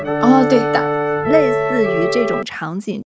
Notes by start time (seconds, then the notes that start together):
0.00 D3 A4 D5 F#5
1.24 A3 C#5 E5
1.83 G4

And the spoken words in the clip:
哦，对的，类似于这种场景。